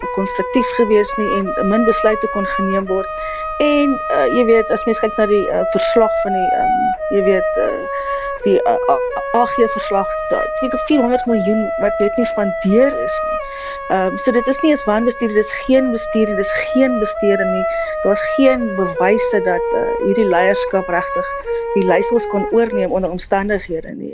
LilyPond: \new Staff \with { instrumentName = "flute" } { \time 4/4 \tempo 4 = 84 b'4. cis''8 dis''4 cis''4 | dis''2.~ dis''8. e''16~ | e''8. fis''4 dis''4 cis''4 b'16~ | b'8. cis''4 dis''4. e''16 fis''16 e''16~ |
e''4.~ e''16 dis''4 cis''4~ cis''16~ | cis''2 dis''2 | e''4 dis''4 cis''8 b'8 ais'4 | b'4 cis''4 ais'4 gis'8 ais'16 b'16 | }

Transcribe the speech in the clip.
konstruktief gewees nie en min besluite kon geneem word. En uh, jy weet as mens kyk na die uh, verslag van die um, jy weet uh, die uh, AG verslag weet of 400 miljoen wat net nie spandeer is nie. Ehm um, so dit is nie eens wanbestuur, dit is geen bestuur, dit is geen besteding nie. Daar's geen bewyse dat uh, hierdie leierskap regtig die leiersels kon oorneem onder omstandighede nie.